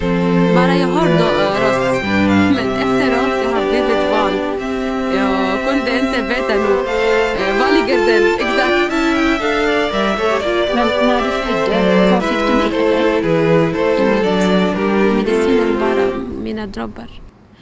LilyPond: <<
  \new Staff \with { instrumentName = "violin" } { \time 4/4 \tempo 4 = 118 c''2 d''4 e''8 f''16 g''16~ | g''8 f''8 e''2 d''4~ | d''4 e''2.~ | e''4. f''4 g''4 a''8~ |
a''8 g''4 a''8 g''8 f''4 e''8~ | e''8 d''4. e''4 d''4 | e''4 c''4 b'4 c''4 | d''4 ais'4 a'4 g'4 | }
  \new Staff \with { instrumentName = "violin" } { \time 4/4 a'2 b'4 c''4 | b'4 g'2.~ | g'1~ | g'8 c''2~ c''8 ais'8 a'8~ |
a'8 d''4 e''4. d''4 | cis''8 d''2 c''4. | b'4 a'4 gis'4 a'4~ | a'4 g'4 f'2 | }
  \new Staff \with { instrumentName = "viola" } { \time 4/4 c'4 f'2 g'4 | d'4 c'2 d'4~ | d'4 c'2.~ | c'8 g'4 a'4 g'4 f'8~ |
f'8 g'8 f'8 e'4 a'4 ais'8 | a'16 g'16 f'8 g'16 a'16 g'4 a'4. | e'1 | d'2 c'2 | }
  \new Staff \with { instrumentName = "cello" } { \time 4/4 f2 e8 d8 c4 | g,4 c4 c'4 b4~ | b4 c'2.~ | c'4 b8 a4 e'4 f'8~ |
f'8 e'8 d'8 cis'4 d'4 g8 | a8 ais8 b4 c'4 fis4 | gis4 a4 e4 a8 g8 | fis4 g4 a8 ais8 c'4 | }
>>